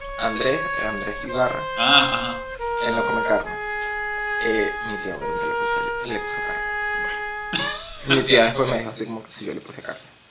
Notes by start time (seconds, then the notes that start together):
0.00 C#5
1.27 C5
2.58 A#4
3.44 G#4
5.20 A#4
6.08 G#4